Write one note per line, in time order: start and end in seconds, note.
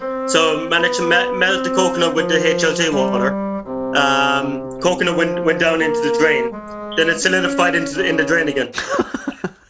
0.00 0.71 C4
0.75 1.45 B3
1.45 2.16 C4
2.16 2.88 F3
2.90 3.63 G3
3.63 5.06 C3
5.06 5.78 F3
5.78 6.51 A#3
6.51 7.20 G#3
7.20 7.93 C#4
7.93 8.65 C#3